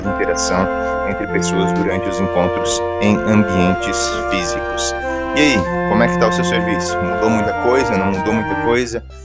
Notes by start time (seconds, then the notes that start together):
0.00 A3 C4 C5 F5
1.27 F3 F4 A4
1.88 A#3 A#4 D5
3.12 A3 C5 F5
3.75 A#3 D5
4.09 A3
4.23 A#3
4.38 G5
5.01 C4 E4 C5
5.63 F3 F4 A5
6.86 A3 F5
7.18 D#4
7.48 A#3 D4 A#4
8.11 D#3 D#4 G5
8.44 D4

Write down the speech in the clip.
de interação entre pessoas durante os encontros em ambientes físicos. E aí, como é que está o seu serviço? Mudou muita coisa? Não mudou muita coisa?